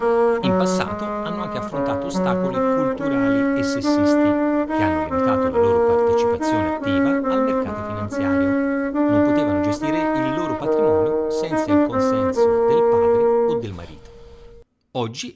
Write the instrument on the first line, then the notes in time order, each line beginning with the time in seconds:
bassoon
0.00 A#3
0.42 F#3
0.85 G#3
1.71 C#3
2.13 F#3
2.52 C4
2.98 C#4
3.82 D4
4.68 D#4
5.09 C4
5.52 A#3
6.39 D#4
6.80 C#4
7.22 C4
7.65 G#3
8.10 C#4
8.92 D4
9.80 D#4
10.62 D#3
11.50 D#4
11.67 D4
11.91 C4
12.35 A#3